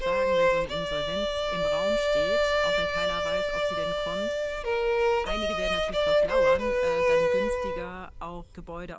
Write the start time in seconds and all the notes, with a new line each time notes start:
0.00 C5
0.69 D5
4.63 A#4
5.26 D#5
5.92 D5
6.29 C5
6.58 B4